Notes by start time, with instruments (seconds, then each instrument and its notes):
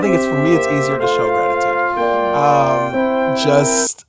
0.00 tuba C4, trombone G4, horn C5, trumpet E5
0.50 tuba A#3
0.97 tuba A3, trombone F4, trumpet F5
1.96 tuba A#3, horn D5, trumpet G5
2.92 tuba C4, trombone E4, horn C5
3.41 horn A#4